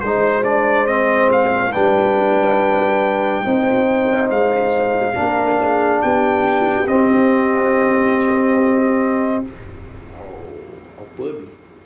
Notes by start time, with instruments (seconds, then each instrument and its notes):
0.00 tuba G#3, trombone D#4, trumpet C5, horn C5
0.43 trombone D4, trumpet D5
0.86 trombone C4, trumpet D#5
1.31 trumpet F5
1.71 tuba G3, trombone D4, horn B4, trumpet G5
3.44 tuba C4, trombone D#4, horn C5
4.30 tuba G#3, trumpet F5
5.15 tuba A#3, trombone D4, horn A#4
5.61 horn G#4
6.01 tuba B3, horn G4, trumpet G5
6.87 tuba C4, trombone C4, trumpet D#5